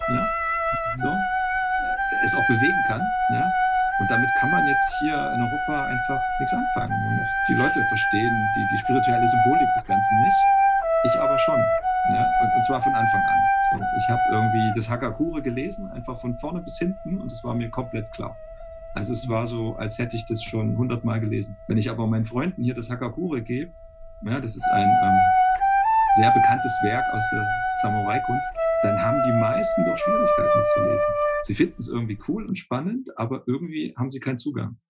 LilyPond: \new Staff \with { instrumentName = "flute" } { \time 4/4 \tempo 4 = 61 e''4 fis''4 g''4 fis''4 | g''4 fis''2 g''4~ | g''4 fis''4 g''4 e''4 | fis''4 g''4 fis''4 e''4~ |
e''1~ | e''1~ | e''4 fis''4 g''16 a''16 g''8 fis''4~ | fis''4 e''4. d''4. | }